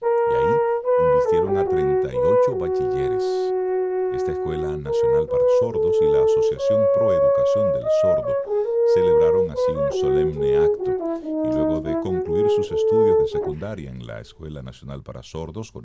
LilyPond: \new Staff \with { instrumentName = "horn" } { \time 4/4 \tempo 4 = 142 ais'2 b'4 a'8 g'8 | fis'4 b'4 fis'2~ | fis'2.~ fis'8 ais'8~ | ais'8 b'4 a'2 cis''8~ |
cis''2~ cis''8 dis''4 cis''8 | gis'8 ais'2 b'8 cis''8 fis'8~ | fis'8 gis'4 fis'8 e'8 dis'4. | e'8 fis'8 gis'4 a'4. gis'16 fis'16 | }